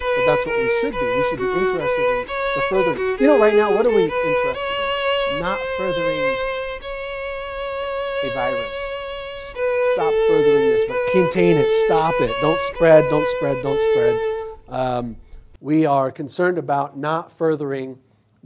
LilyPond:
\new Staff \with { instrumentName = "violin" } { \time 4/4 \tempo 4 = 132 b'4 ais'4 b'4 fis'4 | b'4 cis''4 b'8 fis'8 gis'4~ | gis'8 a'8 b'4 cis''2 | c''2. cis''4~ |
cis''1~ | cis''4 b'4 a'2 | b'4 a'4. b'8 cis''4 | b'2 a'2 | }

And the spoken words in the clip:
But that's what we should be. We should be interested in the furthering. You know, right now, what are we interested in? Not furthering a virus. Stop furthering this. But contain it. Stop it. Don't spread. Don't spread. Don't spread. Um, we are concerned about not furthering,